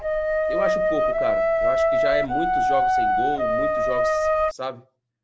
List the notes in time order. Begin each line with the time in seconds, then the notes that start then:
0.00 D#5
1.12 E5
2.27 F#5
3.37 D#5